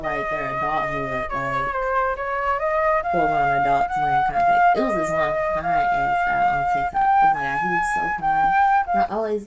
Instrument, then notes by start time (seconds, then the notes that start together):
flute
0.02 D#5
1.29 C#5
1.72 C5
2.16 C#5
2.59 D#5
3.03 F5
3.88 F#5
4.33 F5
4.74 D#5
5.62 F5
6.93 G5
7.33 G#5
8.20 G5
8.86 F5